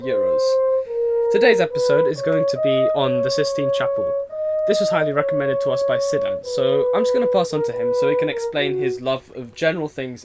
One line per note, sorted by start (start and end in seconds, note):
0.00 0.86 C5
0.86 1.70 A#4
1.70 2.13 B4
2.14 2.55 C#5
2.55 2.98 D#5
2.98 4.27 C#5
4.29 5.13 D#5
5.13 6.42 C#5
6.43 7.50 B4
7.50 7.69 A#4
7.69 8.31 B4
8.31 8.53 A#4
8.58 9.01 F#4